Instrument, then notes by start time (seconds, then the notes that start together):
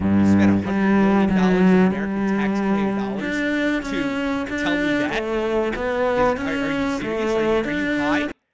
cello
0.00 G2
0.64 G3
1.29 F#3
1.91 G3
3.20 D4
3.82 C#4
4.49 D4
5.09 A3
5.75 B3
6.36 C#4
7.02 A3
7.64 D4